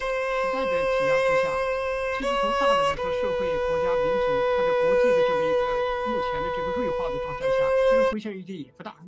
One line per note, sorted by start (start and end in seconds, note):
0.00 2.22 C5
2.22 2.96 C#5
2.97 7.40 B4
7.40 8.13 C5